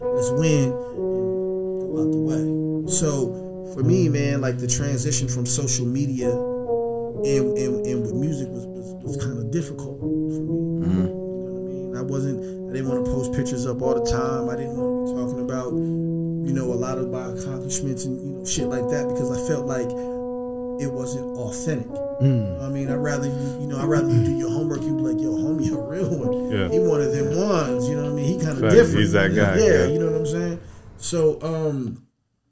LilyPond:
\new Staff \with { instrumentName = "tuba" } { \time 4/4 \tempo 4 = 63 b4 fis4 dis4 fis4 | b,2~ b,8 b8 ais8 gis8~ | gis8 fis4 cis4 dis8 e8 fis8~ | fis4. b4 ais4 b8~ |
b8 e4 fis2 b8~ | b2. cis'4 | b4 e'4 dis'4 cis'8 b8 | a4 b4 e4 a4 | }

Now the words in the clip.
Let's win and go out the way. So for me, man, like the transition from social media and and, and with music was was, was kind of difficult for me. You know what I mean? I wasn't. I didn't want to post pictures up all the time. I didn't want to be talking about, you know, a lot of my accomplishments and you know shit like that because I felt like it wasn't authentic. You know I mean? I'd rather you, you know, I'd rather you do your homework and be like, yo, homie, a real one. Yeah. He one of them ones. You know what I mean? He kind of different. he's that guy, Yeah, yeah. you know what I'm saying? So, um,